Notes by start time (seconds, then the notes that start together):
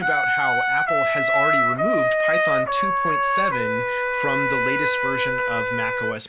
0.00 F#5
0.87 E5
1.77 D#5
2.66 C#5
3.51 B4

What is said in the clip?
about how Apple has already removed Python 2.7 from the latest version of macOS